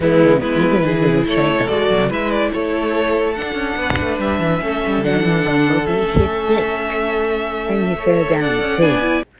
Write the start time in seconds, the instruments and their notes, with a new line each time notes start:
0.00 cello E3, viola G#3, violin B3 E4
0.39 cello G#3, viola B3, violin E4 B4
0.83 cello E3, viola E4, violin G#4
1.25 cello A3, violin A4 C#5
1.67 cello G#3, viola F#4, violin D5
1.89 cello F#3
2.08 cello G#3, viola E4, violin B4 E5
2.30 violin D5
2.53 cello A3, violin A4 C#5
3.34 viola D4, cello D4, violin F#5
3.53 cello C#4
3.76 cello B3, violin B4
4.00 cello A3
4.19 cello G3, violin E5
4.39 cello E3
4.60 cello A3, viola C#4, violin A4
4.86 cello G3
5.04 cello F#3, viola D4, violin F#5
5.24 cello E3
5.47 cello D3
5.86 cello A3, viola C#4, violin E5
7.96 viola A4, violin C#5
8.39 cello D4, violin D5 F#5
8.60 cello C#4
8.80 cello B3, viola D4, violin G#5
9.01 viola E4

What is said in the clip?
他们一个一个都摔倒了。Then Bumblebee hit Bisk, and he fell down too.